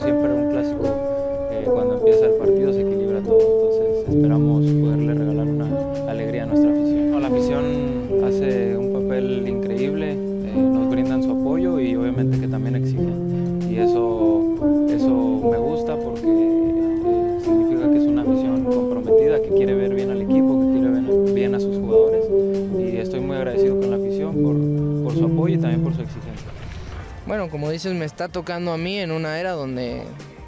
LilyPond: \new Staff \with { instrumentName = "tuba" } { \time 4/4 \tempo 4 = 74 d'4 cis'4 b8 a8 g4 | a4 d2 cis'4 | d'4 b4 g2~ | g4 c'2 c4 |
f4 f'8 e'8 d'8 c'8 ais4 | e'4 f'8 e'8 d'8 c'8 b8 a8 | g4 c'4 g4 a8 g8 | fis4 g4 d4 e4 | }